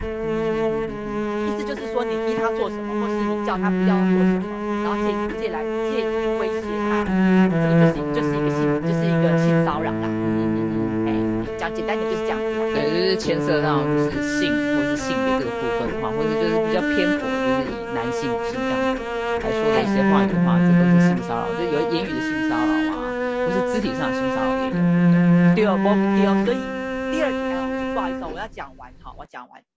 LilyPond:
\new Staff \with { instrumentName = "cello" } { \time 4/4 \tempo 4 = 68 a4 gis4 a4 gis4 | fis4 gis4 a4. gis8 | fis8 e8 d4 e4 a,4~ | a,4 a2 d4 |
d'4 c'8 ais8 a4 d'8 c'8 | ais4 c'8 ais8 a8 g8 f4 | ais4 dis'4 b4 c'4 | f4 g4 c'2 | }